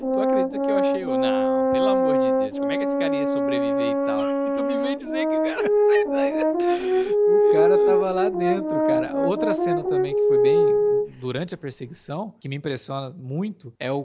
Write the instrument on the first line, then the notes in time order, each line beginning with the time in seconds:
horn
0.00 C4
0.49 C#4
0.99 C4
2.50 C#4
5.04 D#4
5.56 G#4
6.05 C#4
6.29 D#4
6.53 F4
6.80 F#4
7.04 G#4
8.06 F#4
8.33 F4
8.56 D#4
9.07 C#4
9.34 D#4
9.56 F4
9.84 F#4
10.07 G#4